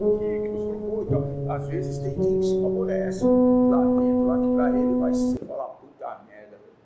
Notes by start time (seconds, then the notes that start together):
0.00 G#3
1.10 C#3
2.16 F#3
3.21 B3